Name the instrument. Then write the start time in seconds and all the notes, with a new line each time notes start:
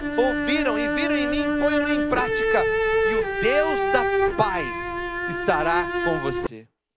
cello
0.00 D4
2.18 A4
3.22 G4
4.30 F4